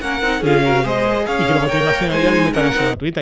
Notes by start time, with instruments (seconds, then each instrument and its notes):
0.00 cello A#3, viola C#4, violin A#4 F#5
0.21 cello C4, viola D#4
0.40 cello C#4, viola F4, violin G#4 F5
0.63 viola F#4, violin A#4
0.83 cello G#3, viola G#4, violin C5 D#5
1.26 cello C#4, violin C#5 F5
1.67 cello A#3, viola A#4, violin G5
2.07 cello G#3, viola D#4, violin C5 G#5
2.53 cello A#3, viola C#4, violin A#4 F#5
2.75 cello C4, viola D#4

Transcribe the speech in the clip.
eh, y que luego tiene la nacionalidad del metaverso gratuita.